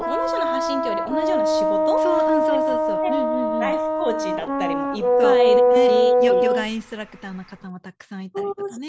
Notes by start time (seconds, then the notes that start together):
0.00 E4
1.08 D#4
4.45 C#4
4.97 B3